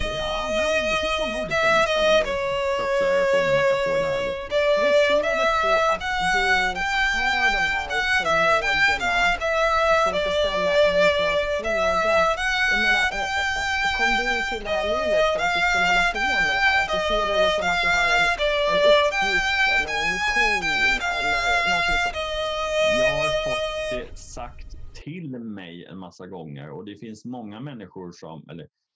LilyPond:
\new Staff \with { instrumentName = "violin" } { \time 4/4 \tempo 4 = 80 dis''2 e''8 dis''8 cis''4~ | cis''2 d''4 e''4 | fis''4 g''4. fis''8 e''8 g''8 | f''8 e''4 d''2 e''8~ |
e''8 fis''4 g''2 dis''8~ | dis''8 f''4 g''4 dis''4 f''8~ | f''8 d''4 g''4 gis''4 g''8 | f''4. dis''2~ dis''8 | }